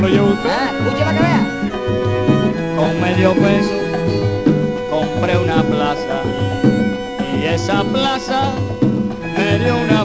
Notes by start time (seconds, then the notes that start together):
0.00 A#3 C#4 C#5 F#5
1.69 B3 F#4 B4 D#5
2.53 E3 E4 G#5
2.96 F#3
3.35 G#3
3.82 E3
4.20 B3 D#4 F#5
9.20 E3 E4 G#5
9.62 D#4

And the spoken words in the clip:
lo lleva usted. Ah, escuche para que vea. Con medio peso compré una plaza y esa plaza me dio una